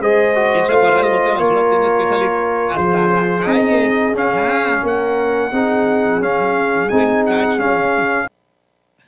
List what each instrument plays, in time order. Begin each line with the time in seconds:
0.00 tuba G#3, trombone G#4, horn C5, trumpet D#5
0.35 trombone F#4
0.68 tuba A3, trombone F4, trumpet F5
1.02 trumpet D#5
1.37 tuba A#3, horn A#4, trumpet C#5
2.73 tuba F3, horn G#4, trumpet C5
3.44 tuba C4, trombone D#4, trumpet D#5
4.12 tuba C#4, trombone C#4, trumpet F5
4.81 tuba A#3, horn A#4, trumpet F#5
5.51 tuba C4, trombone D#4, horn G#4
6.19 tuba C#4, trombone C#4, trumpet F5
6.89 tuba C4, trombone D#4, trumpet G#5
7.26 trumpet F#5
7.58 trombone C#4, tuba C#4, trumpet F5